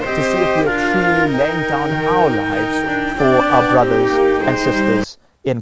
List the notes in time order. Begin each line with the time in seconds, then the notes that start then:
0.00 C4 G4 C5 D#5
0.64 D4 F4 A#4 F5
1.26 D#4 G5
1.89 D#3
2.52 D#4
2.87 D4
3.15 C4 D4 D5
3.48 B3
3.78 C4 D#4 G4
4.08 A#3
4.41 G#3 C5
4.72 G3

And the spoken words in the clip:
to see if we're truly laying down our lives for our brothers and sisters in